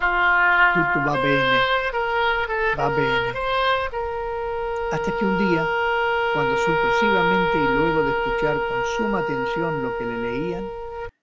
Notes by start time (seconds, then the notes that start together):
0.00 F4
1.13 C5
1.92 A#4
2.48 A4
2.78 A#4
3.34 C5
3.92 A#4